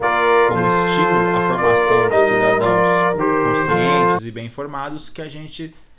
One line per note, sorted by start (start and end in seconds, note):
0.00 0.51 A#3
0.00 2.11 F4
0.00 0.54 A#4
0.00 0.54 D5
0.52 1.57 F3
0.52 1.59 A4
0.52 1.56 C5
1.56 1.86 A#3
1.56 3.66 A#4
1.56 2.09 D5
1.86 2.12 A3
2.10 2.64 G3
2.10 2.60 D#4
2.10 2.62 D#5
2.60 3.14 F3
2.60 3.12 F4
2.60 3.16 D5
3.14 3.67 D#3
3.14 3.68 G4
3.14 4.19 C5
3.66 4.19 F3
3.66 4.19 F4
3.66 4.19 A4